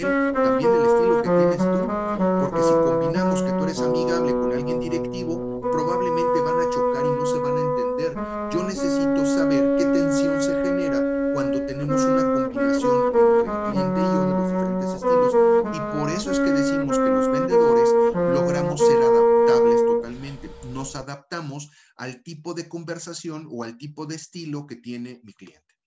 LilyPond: \new Staff \with { instrumentName = "bassoon" } { \time 4/4 \tempo 4 = 96 cis'8 c'8 ais4 f8 fis8 gis8 fis8 | e4 fis4 b,2~ | b,4 b2.~ | b4 gis4 cis'2~ |
cis'2. c'4 | cis'8 b8 ais8 gis8 fis2 | b8 ais8 gis4 cis'4 c'4 | ais4 f4 ais2 | }